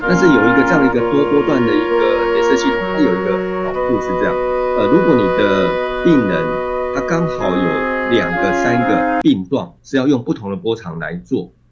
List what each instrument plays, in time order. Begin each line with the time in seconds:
0.00 bassoon A#2, clarinet C#4, oboe F4, flute A#4
0.95 clarinet F4, oboe A#4, flute C#5
1.88 bassoon A#3
2.79 bassoon F#3, clarinet F#4
3.72 bassoon B3, oboe B4, flute D#5
7.38 bassoon C4, oboe G#4
8.30 bassoon C#4, clarinet F4, flute F5
8.78 bassoon C4, clarinet D#4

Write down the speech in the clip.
但是有一个这样一个多波段的一个镭射系统，它有一个好处是这样：呃，如果你的病人他刚好有两个、三个病状是要用不同的波长来做，